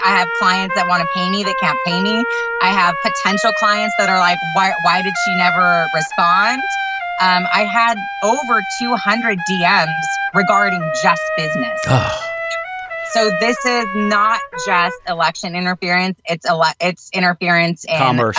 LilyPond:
\new Staff \with { instrumentName = "trumpet" } { \time 4/4 \tempo 4 = 128 ais'4. c''8 cis''4 c''4 | ais'2 cis''4 dis''4 | f''4 g''4 gis''4 f''4 | g''4 gis''4 g''4 f''4~ |
f''4 g''2. | gis''4 g''4 f''4 dis''4~ | dis''2 e''4 fis''8 e''8 | dis''4 cis''2 b'4 | }